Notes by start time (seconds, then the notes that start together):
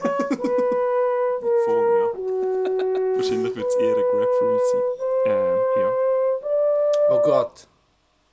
0.00 C#5
0.38 B4
1.42 A#4
2.14 F#4
3.57 B4
4.98 C5
6.42 D5